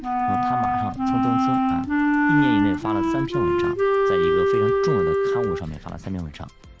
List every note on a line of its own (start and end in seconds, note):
0.00 0.94 B3
0.95 1.85 C4
1.85 2.79 D4
2.80 3.27 E4
3.29 3.75 F4
3.75 5.62 G4